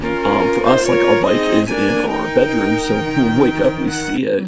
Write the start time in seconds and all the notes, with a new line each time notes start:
0.00 A#3 C#4 F4 A#4
0.64 D#4 C5
0.81 F4 A#4 C#5
1.23 C4 D#4 G#4 D#5
1.66 A#3 D4 A#4 G#5
2.06 D#4 G5
2.90 D#3
3.87 F#5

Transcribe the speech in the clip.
Um, for us, like our bike is in our bedroom, so when we wake up, we see it.